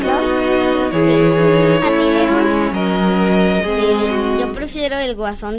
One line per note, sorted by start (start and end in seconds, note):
0.00 0.91 B3
0.00 0.91 D#4
0.00 0.93 F#4
0.00 0.91 D#5
0.91 1.82 E3
0.91 1.37 E4
0.91 1.81 G#4
0.91 2.73 C#5
1.38 1.82 D#4
1.81 2.28 A3
1.81 3.64 C#4
1.81 2.72 E4
2.29 2.71 G#3
2.71 3.62 F#3
2.71 3.62 A#4
2.71 4.55 D#5
3.62 4.54 G#3
3.62 4.55 C4
3.62 4.08 G#4
4.10 4.55 F#4